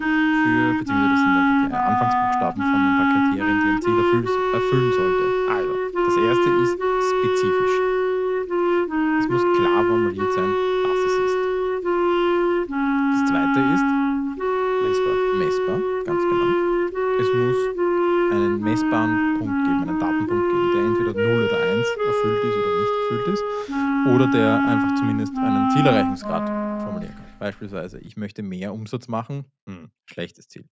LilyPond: \new Staff \with { instrumentName = "clarinet" } { \time 4/4 \tempo 4 = 71 dis'4 cis'4 b4 cis'4 | dis'8 f'8 fis'2 f'4 | fis'2 f'8 dis'8 f'4 | fis'2 f'4 cis'4~ |
cis'4 fis'2 f'4 | fis'4 f'4 dis'4 cis'8 dis'8 | f'4 ais'4 gis'2 | cis'2 c'4 gis4 | }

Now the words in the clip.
für beziehungsweise das sind einfach die Anfangsbuchstaben von ein paar Kriterien, die ein Ziel erfüllen sollte. Also, das erste ist spezifisch. Es muss klar formuliert sein, was es ist. Das zweite ist Messbar. messbar, ganz genau. Es muss einen messbaren Punkt geben, einen Datenpunkt geben, der entweder 0 oder 1 erfüllt ist oder nicht erfüllt ist oder der einfach zumindest einen Zielerreichungsgrad formulieren kann. Beispielsweise, ich möchte mehr Umsatz machen, hm, schlechtes Ziel.